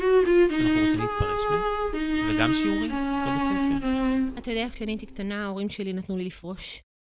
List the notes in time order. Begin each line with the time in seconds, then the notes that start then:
0.00 F#4
0.26 F4
0.49 D#4
0.98 G#4
1.93 D#4
2.89 C#4
3.81 C4